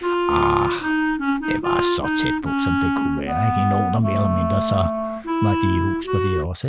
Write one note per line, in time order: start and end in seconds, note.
0.01 0.80 F4
0.80 1.18 D#4
1.18 1.38 C#4
1.39 1.60 D#4
1.61 2.00 F4
2.00 2.41 D#4
2.42 3.22 C#4
3.24 4.01 B3
4.01 5.21 A3
5.24 6.04 E4
6.04 6.44 F#4